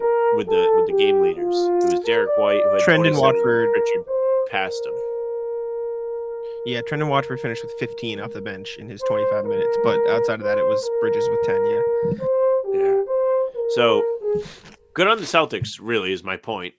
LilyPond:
\new Staff \with { instrumentName = "horn" } { \time 4/4 \tempo 4 = 133 ais'4 a'4 g'4 f'4~ | f'8 ais'8 d''4. c''8 ais'4~ | ais'4 c''4 ais'2~ | ais'1~ |
ais'1 | c''4 ais'2 c''4 | ais'2. c''4 | g'4 c''4 ais'4. gis'8 | }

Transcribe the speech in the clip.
with the with the game leaders. It was Derrick White who had Trendon 27, Watford. Richard passed him. Yeah, Trendon Watford finished with 15 off the bench in his 25 minutes, but outside of that, it was Bridges with 10. Yeah. Yeah. So good on the Celtics, really, is my point.